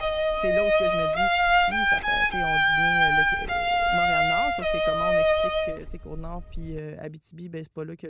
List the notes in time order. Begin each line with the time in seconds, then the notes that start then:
0.00 D#5
1.15 F5
1.70 G5
2.02 G#5
2.31 G5
3.48 F5
4.61 D#5